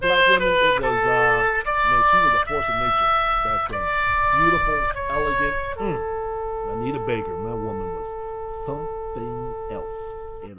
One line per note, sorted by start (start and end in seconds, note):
0.01 0.39 C5
0.39 0.80 B4
0.82 1.64 A4
1.65 2.45 D5
2.45 3.69 E5
3.72 4.94 D5
4.94 5.76 C#5
5.76 10.48 A4